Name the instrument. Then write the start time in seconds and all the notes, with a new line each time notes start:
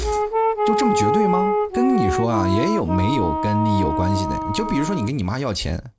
saxophone
0.00 G#4
0.30 A4
0.54 G#4
1.69 F#4
2.26 E4
2.83 D#4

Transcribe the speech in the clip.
就这么绝对吗？跟你说啊，也有没有跟利益有关系的，就比如说你跟你妈要钱，